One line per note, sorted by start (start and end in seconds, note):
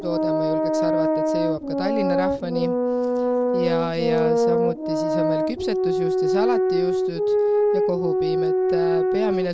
0.00 1.58 D#4
1.61 2.40 C#4
2.41 3.96 B3
3.96 4.74 A#3
4.74 5.53 D#4
5.56 7.14 F#4
7.14 7.91 G#4
7.91 9.49 F#4